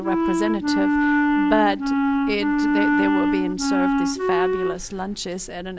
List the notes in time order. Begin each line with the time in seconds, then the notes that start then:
0.00 E4
0.59 D4
1.76 C#4
2.38 D4
3.56 C#4
4.15 F#4